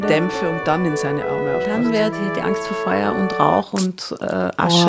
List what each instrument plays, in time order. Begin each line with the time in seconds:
0.00 tuba D4, trombone F#4, horn A4, trumpet D5
0.32 tuba C#4
0.61 tuba B3, horn B4
0.90 tuba A3
1.20 tuba G#3, trombone B3, trumpet E5
1.52 tuba F#3
1.80 tuba E3, trombone E4, horn A4
2.11 horn G#4, trumpet D5
2.39 tuba A3, horn A4, trumpet C#5
3.03 tuba F#3, trombone F#4, trumpet D5